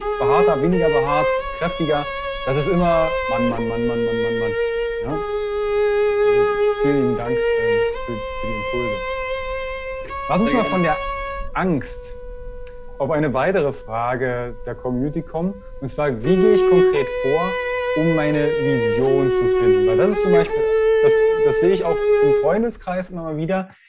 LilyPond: \new Staff \with { instrumentName = "viola" } { \time 4/4 \tempo 4 = 85 gis'4 ais'8 c''8 cis''2 | c''4 ais'2~ ais'16 gis'8.~ | gis'2~ gis'16 ais'4 c''8.~ | c''2~ c''16 cis''4.~ cis''16~ |
cis''16 b'2.~ b'8.~ | b'2. fis'4 | b'2 ais'4 fis'4~ | fis'8 gis'8 a'2 gis'4 | }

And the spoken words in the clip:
behaarter, weniger behaart, kräftiger. Das ist immer Mann, Mann, Mann, Mann, Mann, Mann, Mann. Ja? Also vielen lieben Dank ähm, für, für die Impulse. Lass uns mal von der Angst auf eine weitere Frage der Community kommen. Und zwar, wie gehe ich konkret vor, um meine Vision zu finden? Weil das ist zum Beispiel, das, das sehe ich auch im Freundeskreis immer mal wieder,